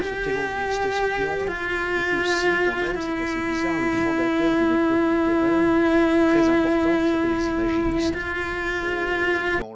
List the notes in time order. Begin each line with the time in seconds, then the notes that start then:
0.00 G4
1.47 F4
2.94 E4
8.13 F4